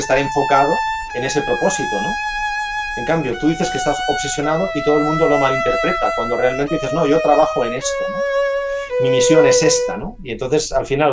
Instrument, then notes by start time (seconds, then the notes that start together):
violin
0.00 A5
1.09 G#5
3.32 F#5
4.42 E5
6.67 D#5
7.80 C#5
8.89 B4